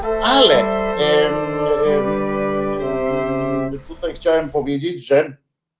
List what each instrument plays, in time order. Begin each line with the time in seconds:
0.00 bassoon A3, trombone A4, viola C5, flute E5
0.51 bassoon G3
0.95 bassoon F3, flute D5
1.39 bassoon D3
1.84 bassoon G3, trombone G4, viola B4
2.78 bassoon C3, viola C5, flute E5